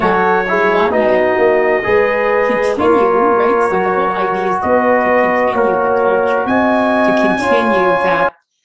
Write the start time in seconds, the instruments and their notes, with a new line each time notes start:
0.00 tuba F#3, trombone F#4, horn A4, trumpet C#5
0.47 trombone E4, horn G#4
0.90 tuba B3, trombone D#4, horn F#4, trumpet D#5
1.37 tuba A#3
1.83 tuba G#3, trombone G#4, horn B4
2.76 tuba A#3, trombone F4, horn A#4, trumpet C#5
3.70 tuba F#3, trombone F#4
4.61 tuba B3, horn B4, trumpet D#5
5.53 tuba A#3, trumpet A#4, horn C#5
6.45 tuba C4, horn D#5, trumpet G#5
7.38 tuba C#4, trombone F4, horn C#5